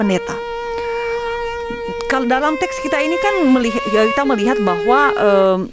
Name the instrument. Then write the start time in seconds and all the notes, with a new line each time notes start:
violin
0.00 A#4
2.41 C5
3.63 C#5
4.23 G#4